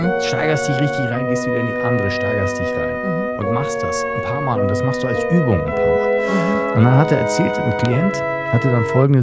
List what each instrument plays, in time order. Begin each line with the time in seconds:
0.00 tuba A#3, trombone F#4, horn C#5, trumpet F#5
1.13 tuba B3, horn B4, trumpet D#5
3.40 tuba A#3, horn C#5, trumpet C#5
4.52 tuba B3, horn B4, trumpet D#5
5.13 tuba A#3
5.66 tuba G#3, trombone B3, trumpet E5
6.23 trombone C#4
6.79 trombone D#4, trumpet F#5
7.91 tuba C#3, trombone E4, trumpet E5
8.51 horn A#4